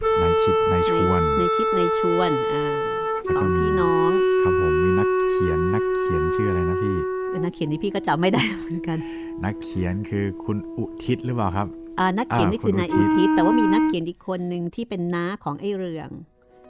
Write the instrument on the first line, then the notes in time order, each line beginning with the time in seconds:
clarinet
0.01 A4
3.24 F#4
7.49 E4
12.87 D#4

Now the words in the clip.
นายชิดนายชนายวนนายชิดนายชวนอ่าแล้วสก็องมีพี่น้องครับผมมีนักเขียนนักเขียนชื่ออะไรนะพี่เออนักเขียนนี่พี่ก็จำไม่ได้เหมือนกันนักเขียนคือคุณอุทิศหรือเปล่าครับอ่านักเขียนอ่านี่คือคุณนายอุอุทิศทิศแต่ว่ามีนักเขียนอีกคนหนึ่งที่เป็นน้าของไอ้เรือง